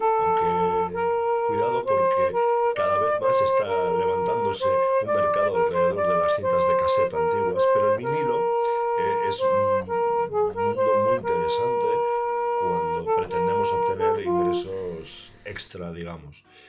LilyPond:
\new Staff \with { instrumentName = "saxophone" } { \time 4/4 \tempo 4 = 131 a'2 ais'2 | c''4 ais'4 d''4 c''4 | ais'2 c''4 d''4 | ais'8 c''8 d''4 c''4. ais'8~ |
ais'8 c''4 ais'2~ ais'8~ | ais'8 c''4 ais'4 gis'8 ais'8 c''8~ | c''8 ais'2.~ ais'8~ | ais'8 a'8 ais'4. a'8 f'4 | }